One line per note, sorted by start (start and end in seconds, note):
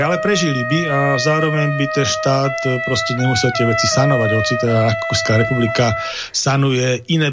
0.00 2.42 D#5
2.42 3.17 E5
3.18 3.54 F#5
3.54 3.90 E5
3.90 4.65 D#5
4.66 6.16 E5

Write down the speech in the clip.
Ale prežili by a zároveň by ten štát proste nemusel tie veci sanovať. Hoci teda Rakúska republika sanuje iné